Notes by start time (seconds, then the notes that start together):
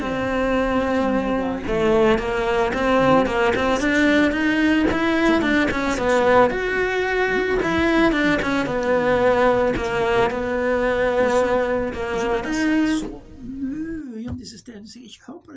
0.00 C4
1.66 A3
2.18 A#3
2.73 C4
3.26 A#3
3.55 C4
3.80 D4
4.31 D#4
4.91 E4
5.41 D4
5.71 C#4
5.97 B3
6.50 F#4
7.62 E4
8.12 D4
8.42 C#4
8.66 B3
9.76 A#3
10.30 B3
11.93 A#3
12.44 D#4